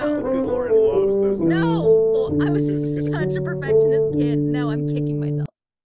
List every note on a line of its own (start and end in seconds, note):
0.00 0.22 D4
0.23 0.46 C4
0.46 0.67 B3
0.67 0.90 A3
0.93 1.38 G3
1.39 1.82 E3
1.82 2.27 A3
2.28 3.18 D3
3.18 3.64 F#3
3.66 4.10 A3
4.10 5.46 D3